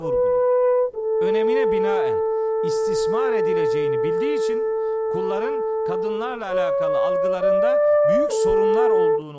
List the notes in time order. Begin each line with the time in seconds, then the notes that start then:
0.00 B4
0.93 A4
6.47 C#5
7.38 D5
8.29 A4